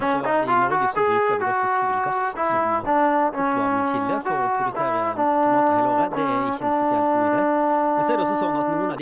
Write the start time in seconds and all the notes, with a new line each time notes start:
0.00 C#4
0.24 D#4
0.47 F4
0.70 F#4
0.95 G#4
1.40 F#4
2.36 E4
2.85 D4
3.33 C#4
4.24 F#4
4.75 E4
5.16 D4
6.14 C#4
6.60 D4